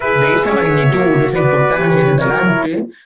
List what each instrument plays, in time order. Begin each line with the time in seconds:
0.00 double bass E4, horn G#4, trumpet B4, flute E5
0.20 double bass D#4
0.44 double bass C#4, trumpet C#5
0.68 double bass B3
0.90 double bass A#3, horn F#4
1.34 double bass B3, trumpet B4, flute D5
1.75 double bass E3, horn G4, flute C#5
2.20 double bass F#3, horn F#4, trumpet A#4
2.46 horn E4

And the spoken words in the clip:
de esa magnitud, de esa importancia, de ese talante,